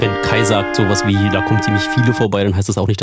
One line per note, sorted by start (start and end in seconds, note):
0.00 1.12 D4
0.00 0.55 G4
0.00 0.57 A#4
0.00 1.13 F5
0.55 1.12 F4
0.55 1.12 G#4
1.12 2.25 D#4
1.12 2.25 G4
1.12 2.25 G5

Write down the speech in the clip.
wenn Kai sagt sowas wie, da kommen ziemlich viele vorbei, dann heißt das auch nicht,